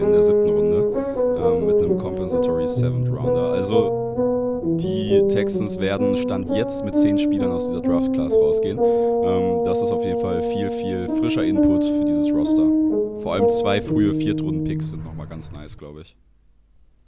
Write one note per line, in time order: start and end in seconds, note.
0.00 0.91 G#3
0.94 1.15 C#4
1.15 1.38 B3
1.41 1.60 A#3
1.60 1.83 G#3
1.87 2.30 F#3
2.30 2.75 B3
2.75 3.21 B2
3.23 3.70 B3
3.71 4.15 A#3
4.15 4.62 B3
4.62 4.82 E3
4.82 5.05 F#3
5.09 5.52 G3
5.52 5.98 F#3
5.98 6.44 B3
6.48 6.92 C#4
6.92 7.38 D4
7.38 7.83 B3
7.83 8.29 C4
8.29 8.75 A3
8.77 11.08 A#3
11.08 11.54 D#4
11.54 12.44 D4
12.44 12.90 D#4
12.90 13.36 G#3
13.37 13.84 A#3
13.86 14.79 D#3